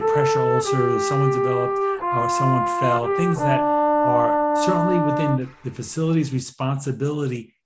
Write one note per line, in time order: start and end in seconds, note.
0.00 0.64 A4
0.64 1.99 G4
2.00 3.02 F4
3.02 3.36 G4
3.38 5.40 D4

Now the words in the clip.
pressure ulcers or someone developed or someone fell, things that are certainly within the, the facility's responsibility